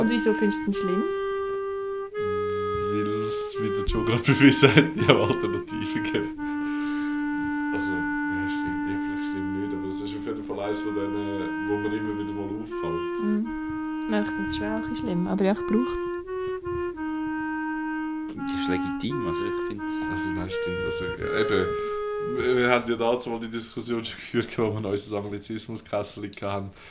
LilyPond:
\new Staff \with { instrumentName = "clarinet" } { \time 4/4 \tempo 4 = 85 dis'4 g'2 gis'4~ | gis'4 g'8 f'8 dis'4 f'4 | dis'4 d'2.~ | d'2. dis'4~ |
dis'2 f'4 dis'4~ | dis'2 f'4 fis'8 f'8 | dis'2 cis'4 f'4 | dis'4 ais'4 gis'2 | }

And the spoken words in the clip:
Und wieso findest du es denn schlimm? Weil es, wie der Joe gerade bewiesen hat, ja Alternativen gibt. Also, ja, schlimm, ja, vielleicht schlimm nicht, aber das ist auf jeden Fall eines von denen, wo mir immer wieder mal auffällt. Mhm. Ja, ich finde es schon auch ein schlimm, aber ja, ich brauche es. Das ist legitim. Also ich finde Also, nein, stimmt. Also, ja, eben, wir haben ja dazu mal die Diskussion schon geführt, wo wir unser Anglizismuskessel hatten.